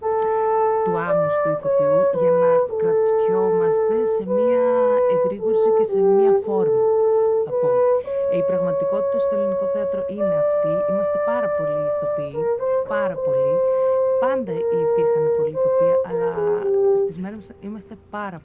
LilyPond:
\new Staff \with { instrumentName = "horn" } { \time 4/4 \tempo 4 = 112 a'2 d''4 cis''4 | b'4 a'2. | b'2 a'4 g'4 | a'2 b'4 cis''4~ |
cis''2. d''4~ | d''2. ais'8 c''8 | cis''8 c''2~ c''8 ais'4~ | ais'4 c''4 ais'8 gis'8 g'4 | }